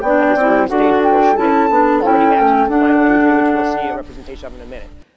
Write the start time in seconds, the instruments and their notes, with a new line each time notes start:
0.00 bassoon B3, clarinet D4, horn D5, flute G5
0.35 bassoon C4, clarinet E4
0.67 bassoon D4, clarinet F#4, horn A4, flute F#5
1.03 flute G5
1.36 bassoon C#4, clarinet E4, flute A5
1.69 bassoon B3, clarinet D4
2.02 bassoon C#4, clarinet E4, flute G5
2.34 bassoon A3, clarinet C#4
2.68 bassoon D4, clarinet D4, flute F#5